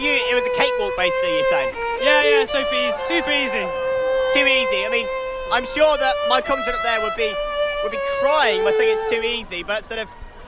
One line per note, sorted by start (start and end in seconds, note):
0.00 0.98 B4
0.98 1.72 C5
1.74 1.97 A#4
1.97 2.22 C5
2.22 2.47 A4
2.47 2.97 D5
2.97 5.94 C5
5.94 6.44 D5
6.44 7.18 E5
7.18 7.91 D5
7.91 8.41 C#5
8.41 9.40 A4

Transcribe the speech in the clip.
you, it was a cakewalk basically, you're saying? Yeah, yeah, super easy. Super easy. Too easy. I mean, I'm sure that my commentator up there would be would be crying by saying it's too easy, but sort of